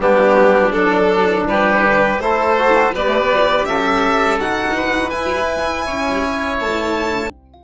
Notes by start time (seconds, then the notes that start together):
0.00 G3 B3 D4 G4
0.71 F#3 D4 A4
1.47 G3 G4 B4
2.19 A3 E4 A4 C5
2.57 F#4
2.94 B3 G4 B4 D5
3.65 C#4 A4 E5
4.39 D#4 F#4 F#5
4.75 B4
5.09 E4 G#5
5.85 C#4 C#5
6.59 A3 A5